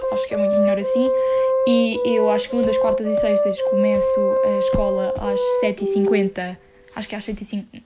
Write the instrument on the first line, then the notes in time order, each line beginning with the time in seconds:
horn
0.00 C5
0.30 D5
0.80 C5
1.91 B4
2.47 C5
3.04 D5
3.57 C5
5.22 B4
5.78 G4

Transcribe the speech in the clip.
Acho que é muito melhor assim. E eu acho que das quartas e sextas começo a escola às 7h50, acho que às 7h50,